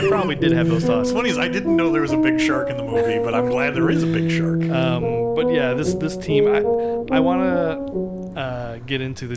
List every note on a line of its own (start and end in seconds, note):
0.00 0.16 G3
0.16 0.37 F#3
0.40 0.82 E3
0.82 1.64 B3
1.64 2.06 E4
2.08 2.49 D#4
2.49 2.91 C#4
2.91 3.31 A#3
3.31 3.73 B3
3.74 4.99 E3
5.01 5.40 A#3
5.40 5.81 B3
5.84 6.26 F#3
6.27 6.63 G#3
6.63 7.05 A#3
7.09 7.51 C4
7.51 7.92 C#4
7.92 8.34 F#3